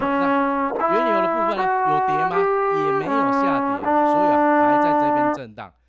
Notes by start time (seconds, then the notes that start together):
0.00 C#4
0.80 E4
1.56 F#4
2.32 G4
3.05 C#4
3.84 D4